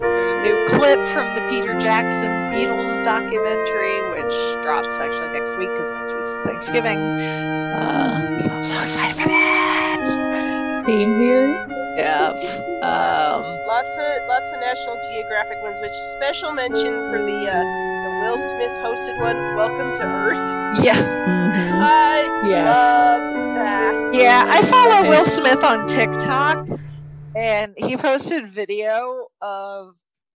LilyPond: <<
  \new Staff \with { instrumentName = "trumpet" } { \time 4/4 \tempo 4 = 72 d''4 dis''4 f''2 | dis''4 d''2. | g''2 fis''4 ais''4 | gis''4 fis''4 f''2~ |
f''1 | fis''4 a''4 gis''4. fis''8~ | fis''4 gis''4 a''4 fis''4~ | fis''4 e''4. d''4. | }
  \new Staff \with { instrumentName = "trumpet" } { \time 4/4 ais'2 a'4 ais'4 | c''4 ais'2.~ | ais'2. dis''4~ | dis''4 c''4 cis''2~ |
cis''1~ | cis''2. b'4 | a'4 b'4 a'2 | b'2 a'2 | }
  \new Staff \with { instrumentName = "saxophone" } { \time 4/4 f'4 g'4 c'2 | f'1 | dis'2. fis'4 | dis'4 gis'2.~ |
gis'1 | cis'4 fis'2 f'4 | cis'4 d'4 e'4 d'4~ | d'2 cis'4 fis'4 | }
  \new Staff \with { instrumentName = "tuba" } { \time 4/4 ais8 a8 g4 f4 g4 | a4 ais2. | dis2. dis'4 | c'4 gis4 cis'2~ |
cis'1 | a8 gis8 fis4 cis'4 cis4 | fis4 b4 cis'4 d'8 cis'8 | b8 a8 g4 a4 d4 | }
>>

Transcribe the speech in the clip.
there's a new clip from the Peter Jackson Beatles documentary, which drops actually next week because next week's Thanksgiving. Uh, so I'm so excited for that. Same here. Yeah. Um, lots of lots of National Geographic ones. Which special mention for the uh, the Will Smith hosted one. Welcome to Earth. yeah. hmm I Yes. love that. Yeah, I follow Okay. Will Smith on TikTok, and he posted video of.